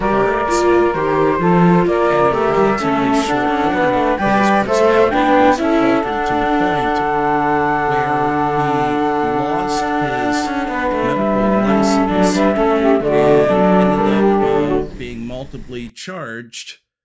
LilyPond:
<<
  \new Staff \with { instrumentName = "flute" } { \time 4/4 \tempo 4 = 129 d''2 c''2 | d''4 e''2 fis''4~ | fis''4 g''4 e''4 g''4 | e''4 fis''2.~ |
fis''1~ | fis''1 | e''2 d''8 e''4. | d''2 ais'4 a'4 | }
  \new Staff \with { instrumentName = "saxophone" } { \time 4/4 ais'2. a'4 | ais'2 a'2 | b'4 d''4 c''4 b'4 | a'1~ |
a'1~ | a'2. b'4~ | b'4 a'4. b'8 a'8 g'8 | fis'4 a'4. g'4 fis'8 | }
  \new Staff \with { instrumentName = "viola" } { \time 4/4 g'4 f'4 g'4 f'4~ | f'4 g'4 cis'4 d'4~ | d'4 b'4 a'4 d'4 | e'4 d'2.~ |
d'1~ | d'1~ | d'4 cis'4 d'4 cis'4 | a4 d'2. | }
  \new Staff \with { instrumentName = "cello" } { \time 4/4 g8 a8 ais4 dis4 f4 | ais4 a8 g8 a4 d'8 cis'8 | b8 a8 g4 a4 b4 | cis'4 d'2 d4~ |
d1~ | d4 d'4. cis'8 b8 a8 | g2 fis8 g8 a4 | d4 fis4 g4 d4 | }
>>